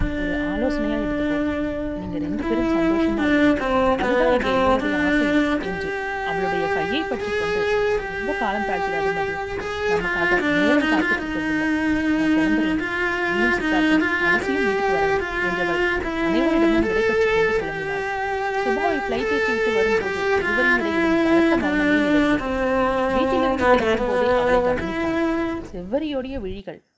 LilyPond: \new Staff \with { instrumentName = "cello" } { \time 4/4 \tempo 4 = 75 d'2. e'4 | d'8 c'8 b8 c'8 d'4 g'4~ | g'4 gis'4 g'2 | gis'8 f'8 d'8 dis'16 f'16 dis'2 |
f'4 dis'8 f'8 g'4 f'4 | e'4 a'4 g'2 | a'4 g'8 f'8 e'4 d'4 | c'4. b16 a16 b4 e'4 | }